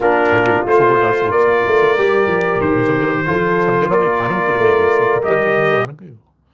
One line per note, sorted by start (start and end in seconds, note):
0.00 0.65 A#3
0.00 0.66 D4
0.00 1.29 F4
0.00 0.66 A#4
0.65 1.31 A3
0.65 1.97 F4
0.65 1.31 C5
1.30 1.64 A#3
1.30 3.26 A#4
1.30 2.60 D5
1.66 1.98 A3
1.97 2.27 G3
1.97 3.25 G4
2.27 2.59 F3
2.60 3.25 D#3
2.60 3.91 C5
3.25 3.89 F3
3.25 5.21 F4
3.25 3.91 A4
3.89 4.54 A#3
3.89 5.85 A#4
3.89 5.22 D5
4.57 5.23 A3
5.21 5.85 G3
5.21 5.85 G4
5.21 5.85 D#5